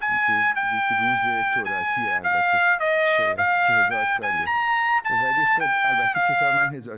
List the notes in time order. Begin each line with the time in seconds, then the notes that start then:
0.00 G#5
0.55 G5
1.64 G#5
2.23 F5
2.79 D#5
3.37 F5
3.90 G5
4.22 G#5
4.46 A#5
5.04 A5
5.60 G5
6.14 F5